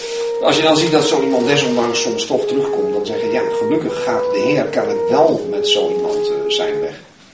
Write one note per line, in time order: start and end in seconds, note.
0.00 2.30 A#4
2.30 3.06 G#4
3.06 3.83 A#4
3.85 4.62 B4
4.64 5.37 A#4
5.37 6.91 G#4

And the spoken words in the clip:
Als je dan ziet dat zo iemand desondanks soms toch terugkomt, dan zeg je ja, gelukkig gaat de Heer kan het wel met zo iemand uh, zijn weg.